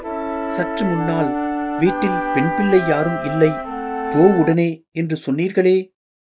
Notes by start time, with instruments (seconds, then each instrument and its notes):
0.00 bassoon C#4, clarinet E4, oboe A4, flute E5
0.93 bassoon D4, clarinet D4, flute F#5
1.83 bassoon B3, oboe G4, flute G5
2.73 clarinet C4, bassoon C4, flute E5
3.64 bassoon A3, oboe A4, flute F#5